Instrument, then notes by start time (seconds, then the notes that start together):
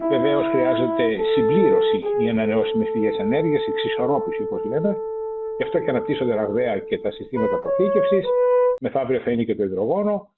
horn
0.00 E4
1.17 A4
2.02 G#4
2.31 A4
7.33 B4
7.64 C#5
8.23 B4